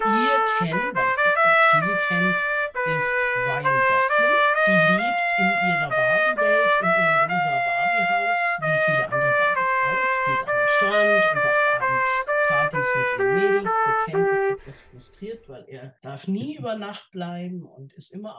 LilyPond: \new Staff \with { instrumentName = "trumpet" } { \time 4/4 \tempo 4 = 132 a'4. b'8 c''8 d''8 e''4 | d''2 b'2 | c''4 d''4 dis''4 f''4~ | f''4 dis''4 d''4 e''4 |
f''2. dis''4 | d''4 c''2 d''4 | dis''4 d''4 c''4 d''4 | b'4 g'4 a'4 g'4 | }